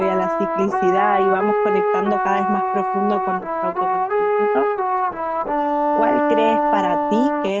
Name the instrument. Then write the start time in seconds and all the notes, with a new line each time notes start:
trombone
0.00 E4
0.71 F#4
1.39 G#4
2.05 F#4
3.41 E4
3.75 F#4
4.09 G#4
4.77 F#4
5.11 E4
5.47 D4